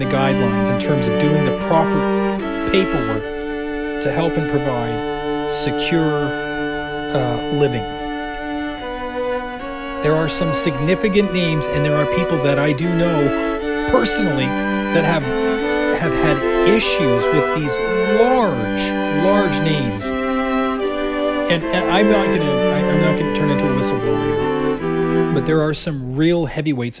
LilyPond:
<<
  \new Staff \with { instrumentName = "violin" } { \time 4/4 \tempo 4 = 75 d''2. e''4 | fis''1~ | fis''1~ | fis''2 d''2 |
e''4 fis''4 g''4 fis''4 | e''4 d''8 e''8 fis''4 g''4~ | g''4 e''4 d''4 c''4 | d''8 c''8 b'4 a'4 g'4 | }
  \new Staff \with { instrumentName = "violin" } { \time 4/4 g'4 a'4 ais'4 a'4~ | a'1~ | a'2. b'4 | cis''2 b'2 |
a'2 b'4 a'4 | g'8 a'8 b'4 c''4 b'4~ | b'4 g'2 a'4~ | a'4. g'4 fis'8 e'4 | }
  \new Staff \with { instrumentName = "viola" } { \time 4/4 d'2 g'4 e'4 | d'1~ | d'1 | cis'2 fis'2 |
e'4 d'2 c'8 d'8 | e'8 f'8 g'4 a'4 d'4~ | d'4 c'4 d'4 e'4 | d'2~ d'8 c'8 b4 | }
  \new Staff \with { instrumentName = "cello" } { \time 4/4 g4 fis4 g4 cis'4 | d'2 d2~ | d2 d'4 b4 | ais2 b2 |
cis'4 d'4 g4 a8 b8 | c'4 b4 a4 g4~ | g4 c'4 b4 a8 g8 | fis4 g4 d4 e4 | }
>>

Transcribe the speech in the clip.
the guidelines in terms of doing the proper paperwork to help and provide secure uh, living. There are some significant names, and there are people that I do know personally that have have had issues with these large, large names. And, and I'm not gonna I'm not gonna turn into a whistleblower here, but there are some real heavyweights